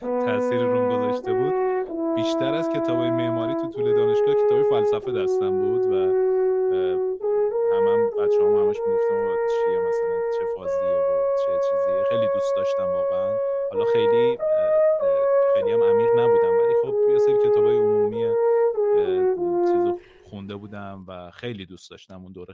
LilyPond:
\new Staff \with { instrumentName = "horn" } { \time 4/4 \tempo 4 = 96 b2 fis'4 e'4~ | e'2 gis'2 | fis'2.~ fis'8 gis'8 | ais'4 gis'4 ais'2~ |
ais'4 cis''2.~ | cis''2 ais'4 dis''4 | cis''4 ais'2 gis'4~ | gis'4 ais'4 gis'8 fis'8 f'4 | }